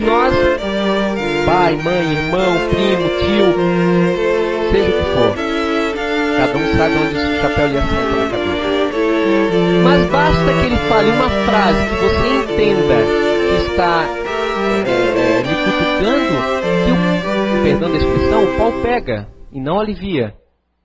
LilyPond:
<<
  \new Staff \with { instrumentName = "violin" } { \time 4/4 \tempo 4 = 101 ais'8 c''8 d''4 f''4 g''4 | f''8 dis''8 d''4 c''2 | d''4 e''4 f''4 g''4 | f''4 e''4 d''4 cis''4 |
d''4 e''4 f''4 e''4~ | e''4 d''2. | e''4 f''8 a''8 g''4 e''4 | d''2 c''2 | }
  \new Staff \with { instrumentName = "violin" } { \time 4/4 f'4 ais'2. | c''4. ais'4. a'4~ | a'8 g'8 a'2.~ | a'4. g'8 f'8 g'8 a'4~ |
a'4 b'8 cis''8 d''2 | cis''4 a'2 ais'4~ | ais'4 c''4 d''4 c''4~ | c''4 b'4 g'2 | }
  \new Staff \with { instrumentName = "viola" } { \time 4/4 d'4 g'4 f'4 dis'4 | f'1~ | f'4 e'4 d'4 e'4 | d'4 cis'4 d'4 e'4 |
f'4 g'4 a'4 ais'4 | a'8 g'8 f'2. | g'4 f'8 e'8 d'4 e'8 g'8 | a'8 d'8 g'8 f'8 e'2 | }
  \new Staff \with { instrumentName = "cello" } { \time 4/4 ais8 a8 g4 d4 dis4 | a4 ais4 f4 a4 | b4 cis'4 d'4 cis'4 | d'4 a4 ais4 a8 g8 |
f4 e4 d4 g4 | a4 d4 d'8 c'8 ais4 | a8 g8 a4 b4 c'4 | f4 g4 c2 | }
>>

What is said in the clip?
nós, pai, mãe, irmão, primo, tio, seja o que for, Cada um sabe onde o chapéu lhe assenta na cabeça. Mas basta que ele fale uma frase que você entenda que está é, é, é lhe cutucando, que, o, perdão da expressão, o pau pega e não alivia.